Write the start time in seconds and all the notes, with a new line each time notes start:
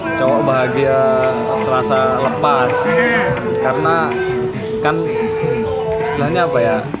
0.00 E4
0.58 A4
2.30 B4
3.41 A4
3.71 G4
3.97 F#4
4.59 A4
6.26 B4